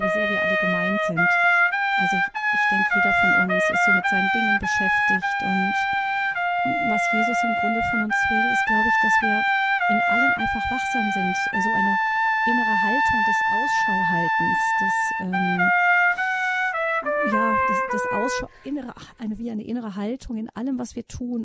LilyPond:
\new Staff \with { instrumentName = "trumpet" } { \time 4/4 \tempo 4 = 104 dis''2 f''4 g''4 | gis''4 f''4 dis''8 f''8 g''4 | gis''4 g''2 f''4~ | f''2 g''4 a''4 |
g''4 f''4 g''2 | a''1~ | a''2~ a''8 g''8 f''4 | fis''4 e''8 d''8 c''4 b'4 | }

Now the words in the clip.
wie sehr wir alle gemeint sind. Also ich, ich denke, jeder von uns ist so mit seinen Dingen beschäftigt und was Jesus im Grunde von uns will, ist, glaube ich, dass wir in allem einfach wachsam sind, so eine innere Haltung des Ausschauhaltens, des ähm, ja, das, das Ausschau, innere, eine, wie eine innere Haltung in allem, was wir tun.